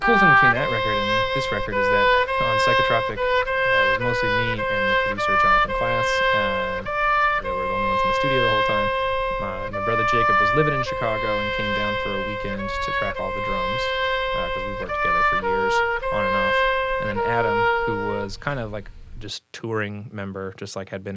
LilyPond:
\new Staff \with { instrumentName = "oboe" } { \time 4/4 \tempo 4 = 105 g'4 c''2 b'4 | c''4. b'8 c''4 b'4 | c''4 d''4 c''2 | d''4 c''2.~ |
c''4 d''2 c''4~ | c''2 cis''4 c''4~ | c''2 d''4 ais'4 | c''2 ais'2 | }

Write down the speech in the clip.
Cool thing between that record and this record is that on Psychotropic, uh, it was mostly me and the producer Jonathan Class. Uh, they were the only ones in the studio the whole time. My, my brother Jacob was living in Chicago and came down for a weekend to track all the drums because we've worked together for years on and off. And then Adam, who was kind of like just touring member, just like had been